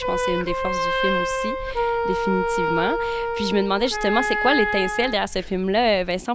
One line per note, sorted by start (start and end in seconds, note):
0.00 0.43 B4
0.45 1.74 C5
1.74 3.90 A#4
3.90 5.21 G#4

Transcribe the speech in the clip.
Je pense que c'est une des forces du film aussi, définitivement. Puis je me demandais justement, c'est quoi l'étincelle derrière ce film-là, Vincent?